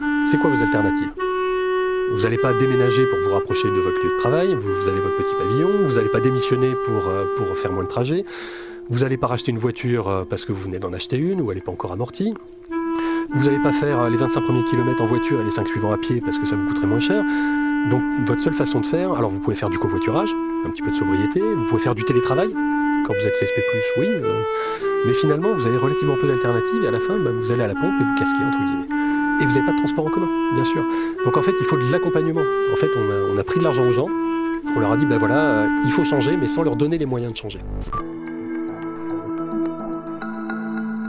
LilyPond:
\new Staff \with { instrumentName = "clarinet" } { \time 4/4 \tempo 4 = 52 d'4 fis'4 g'4 fis'4 | g'2. f'4~ | f'2. e'8 d'8 | e'2 d'2~ |
d'4 e'4 d'8 e'8 fis'8 d'8 | b'4 a'8 g'8 fis'2 | cis'4 d'4 e'4 fis'4 | g'4 fis'8 e'8 d'2 | }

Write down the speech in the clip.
C'est quoi vos alternatives? Vous n'allez pas déménager pour vous rapprocher de votre lieu de travail, vous, avez votre petit pavillon, vous n'allez pas démissionner pour, euh, pour faire moins de trajets, vous n'allez pas racheter une voiture euh, parce que vous venez d'en acheter une ou elle n'est pas encore amortie. Vous n'allez pas faire euh, les 25 premiers kilomètres en voiture et les 5 suivants à pied parce que ça vous coûterait moins cher. Donc votre seule façon de faire, alors vous pouvez faire du covoiturage, un petit peu de sobriété, vous pouvez faire du télétravail, quand vous êtes CSP+, oui, euh, mais finalement vous avez relativement peu d'alternatives et à la fin bah, vous allez à la pompe et vous casquez entre guillemets. Et vous n'avez pas de transport en commun, bien sûr. Donc en fait il faut de l'accompagnement. En fait on a, on a, pris de l'argent aux gens, on leur a dit ben voilà, il faut changer mais sans leur donner les moyens de changer.